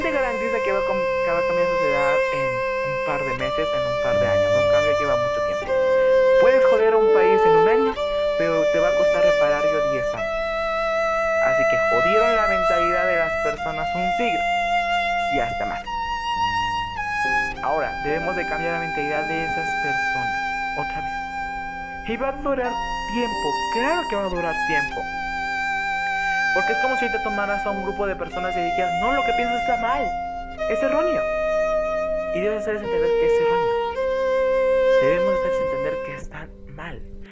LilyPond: \new Staff \with { instrumentName = "violin" } { \time 4/4 \tempo 4 = 53 c''2. d''4~ | d''4 c''4 a'4 d''4~ | d''4 e''2. | f''2 ais''4 gis''8 g''8~ |
g''1 | ais''4. gis''8 g''2~ | g''4 f''2 dis''4~ | dis''4 ais'4 c''2 | }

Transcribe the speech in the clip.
te garantiza que va, a cambiar la sociedad en un par de meses, en un par de años. Un cambio lleva mucho tiempo. Puedes joder a un país en un año, pero te va a costar repararlo 10 años. Así que jodieron la mentalidad de las personas un siglo y hasta más. Ahora, debemos de cambiar la mentalidad de esas personas otra vez. Y va a durar tiempo, claro que va a durar tiempo. Porque es como si te tomaras a un grupo de personas y dijeras, no, lo que piensas está mal, es erróneo. Y debes hacerles entender que es erróneo. Debemos hacerles entender que está mal